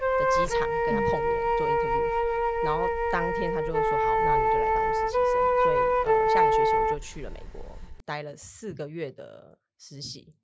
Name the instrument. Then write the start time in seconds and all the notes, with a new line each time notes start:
flute
0.00 C5
0.49 A#4
3.73 A4
5.12 B4
6.05 A4